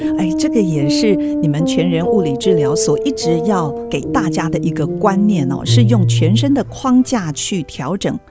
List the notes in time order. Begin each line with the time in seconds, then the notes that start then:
0.00 D#4
0.79 D4
1.58 C4
2.02 A#3
2.42 A3
3.21 A#3
4.04 D#3
4.82 F3
5.66 A#2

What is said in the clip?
哎，这个也是你们全人物理治疗所一直要给大家的一个观念哦，是用全身的框架去调整。